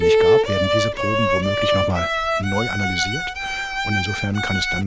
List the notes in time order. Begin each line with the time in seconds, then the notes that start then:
0.00 A4
0.44 D5
0.96 C#5
1.42 D5
1.95 E5
2.42 F#5
3.34 G5
4.34 F#5